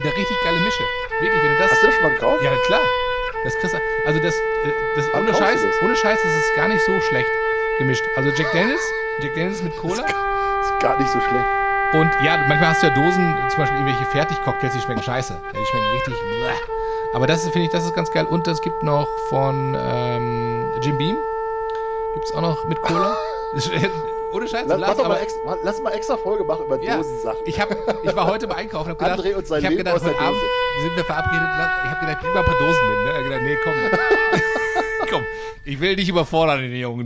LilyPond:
\new Staff \with { instrumentName = "oboe" } { \time 4/4 \tempo 4 = 54 b'4 a'4 b'4 a'4~ | a'1~ | a'4 g'2.~ | g'2 c''8 ais'8 a'4~ |
a'1~ | a'1~ | a'2. b'4 | fis'4 b'4 a'2 | }